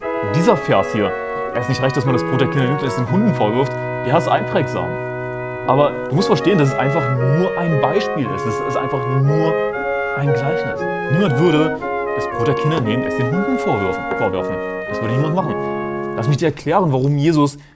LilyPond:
<<
  \new Staff \with { instrumentName = "trumpet" } { \time 4/4 \tempo 4 = 117 e''2. dis''4 | cis''2 b'2~ | b'1 | cis''8 dis''8 e''4 dis''2 |
cis''2 dis''4 f''4 | fis''4 gis''4 fis''4 f''8 dis''8 | cis''4 dis''4 f''2 | dis''2 cis''2 | }
  \new Staff \with { instrumentName = "horn" } { \time 4/4 b'4 cis''2 b'4~ | b'4 ais'4 fis'2~ | fis'1~ | fis'4 cis''2 c''4 |
gis'2 c''4 cis''4~ | cis''4. c''8 ais'4 gis'4 | ais'4 gis'2 ais'4~ | ais'4 gis'8 fis'8 f'2 | }
  \new Staff \with { instrumentName = "trombone" } { \time 4/4 gis'2 fis'2 | gis'4 fis'8 e'8 dis'2~ | dis'1 | cis'4 gis'4 ais'4 gis'8 fis'8 |
f'2 gis'2 | ais'4 gis'4 cis'8 dis'8 f'4~ | f'4 dis'4 cis'2~ | cis'4 c'4 gis2 | }
  \new Staff \with { instrumentName = "tuba" } { \time 4/4 e'8 dis'8 cis'8 b8 ais4 b4 | e4 fis4 b,2~ | b,2. b4 | ais4 gis4 fis4 gis4 |
cis2 gis4 cis'4 | ais4 f4 ais8 c'8 cis'4 | ais4 c'4 cis'4 ais4 | fis4 gis4 cis2 | }
>>